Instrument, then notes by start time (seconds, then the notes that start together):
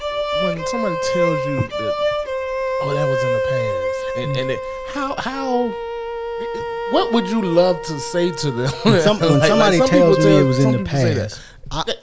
violin
0.00 D5
0.57 C5
1.70 D5
2.25 C5
5.30 A#4
9.18 D5
9.75 C5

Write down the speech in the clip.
when somebody tells you that, oh, that was in the past, and and they, how how what would you love to say to them? When, some, when like, somebody like some tells me tell, it was in the past, I,